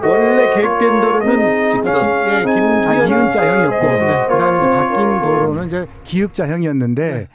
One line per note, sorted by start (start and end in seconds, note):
0.00 0.61 A3
0.00 0.61 F#4
0.00 0.62 C5
0.00 0.62 D#5
0.61 1.23 A#3
0.61 1.23 F4
0.61 1.19 A#4
0.61 1.20 C#5
1.19 1.83 C4
1.19 1.84 D#4
1.19 3.34 G#4
1.19 1.81 D#5
1.83 2.43 C#4
1.83 2.46 F5
2.43 3.04 C4
2.43 3.05 D#4
2.43 3.07 G#5
3.07 3.37 C#4
3.07 3.67 C#4
3.07 3.70 F5
3.37 3.98 G#4
3.37 3.67 C#5
3.67 4.27 G#3
3.67 4.89 C5
3.67 4.28 D#5
3.99 4.29 F#4
4.27 4.58 A#3
4.27 5.52 F4
4.27 5.51 C#5
4.60 4.89 C4
4.89 5.20 C#4
4.89 5.19 A#4
5.19 5.51 A#3
5.19 5.50 A4